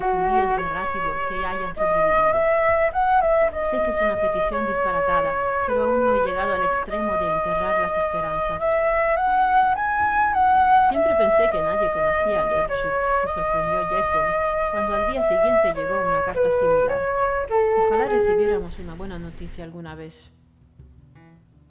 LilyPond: \new Staff \with { instrumentName = "flute" } { \time 4/4 \tempo 4 = 103 fis'4 cis''2 dis''4 | e''4 fis''8 e''8 dis''4.~ dis''16 cis''16~ | cis''4.~ cis''16 b'4 cis''4 dis''16~ | dis''2~ dis''8. e''4 fis''16~ |
fis''8. gis''4 fis''4 e''4 dis''16~ | dis''4.~ dis''16 cis''4 dis''4~ dis''16~ | dis''2 e''4 cis''4 | b'4 cis''4 a'4 gis'4 | }